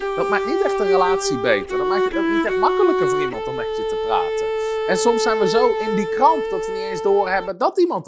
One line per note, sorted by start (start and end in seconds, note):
0.00 1.64 G4
1.69 2.11 F#4
2.11 2.48 E4
2.48 3.31 F#4
3.33 7.49 A4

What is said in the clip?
Dat maakt niet echt de relatie beter. Dat maakt het ook niet echt makkelijker voor iemand om met je te praten. En soms zijn we zo in die kramp dat we niet eens doorhebben dat iemand